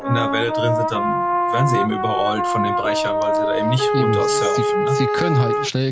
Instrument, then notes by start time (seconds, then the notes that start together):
trombone
0.00 C#4
0.47 D#4
0.93 F4
1.89 F#4
2.36 F4
2.86 D#4
3.78 G#4